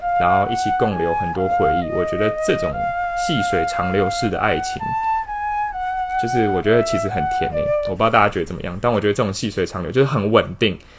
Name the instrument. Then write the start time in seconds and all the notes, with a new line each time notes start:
flute
0.00 F5
0.43 F#5
0.90 G#5
1.36 F5
1.81 D#5
2.71 F5
4.31 F#5
4.79 A5
5.26 G#5
5.71 F#5
6.63 E5
7.08 F#5
7.52 D5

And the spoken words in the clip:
然后一起共留很多回忆。我觉得这种细水长流式的爱情，就是我觉得其实很甜呢。我不知道大家觉得怎么样，但我觉得这种细水长流就是很稳定，